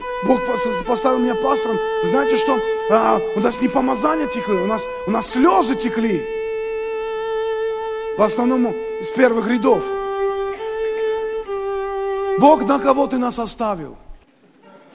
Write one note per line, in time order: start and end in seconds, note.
0.00 0.84 B4
0.84 3.49 A4
3.50 5.27 B4
5.29 9.68 A4
9.68 10.56 G4
10.57 11.45 A4
11.45 13.21 G4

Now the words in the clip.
Бог поставил меня пастором, знаете что? А, у нас не помазания текли, у нас, у нас слезы текли. В основном с первых рядов. Бог на кого ты нас оставил?